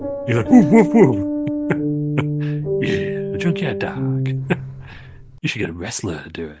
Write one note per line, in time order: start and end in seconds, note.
0.00 0.44 C#4
0.44 1.75 D4
1.75 2.64 D3
2.64 3.94 G3
3.94 4.39 C3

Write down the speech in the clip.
he's like, woof woof woof. yeah, the junkyard dog. You should get a wrestler to do it.